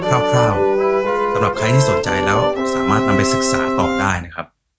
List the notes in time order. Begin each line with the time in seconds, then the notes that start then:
0.00 F#3 D4 A4 D5
0.50 G3 G4 B4
0.78 E4
1.03 G#3 F4 B4
1.53 A3 E4 A4 C5
2.03 B3 D4 G4 D5
2.55 C4 E5
3.81 F5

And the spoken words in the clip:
คร่าวๆสำหรับใครที่สนใจแล้วสามารถนำไปศึกษาต่อได้นะครับ